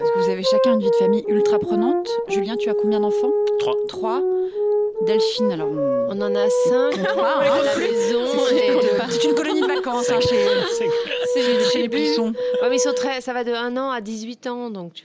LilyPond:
\new Staff \with { instrumentName = "horn" } { \time 4/4 \tempo 4 = 146 ais'4 c''4 ais'4 gis'4 | f'4 ais'8 g'8 gis'2~ | gis'4. fis'4. gis'4 | a'4 b'8 gis'8 cis''4 b'4~ |
b'4 cis''2 ais'4 | b'2 ais'4 fis'4 | b'2 ais'4 b'4~ | b'4 ais'4 b'2 | }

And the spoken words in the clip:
Parce que vous avez chacun une vie de famille ultra prenante. Julien, tu as combien d'enfants? Trois. Trois. Delphine, alors on... On en a cinq pas, hein. à la maison. C'est une colonie de vacances hein, chez, C'est chez, chez les Buissons. Ouais, mais ils sont très, ça va de 1 an à 18 ans, donc tu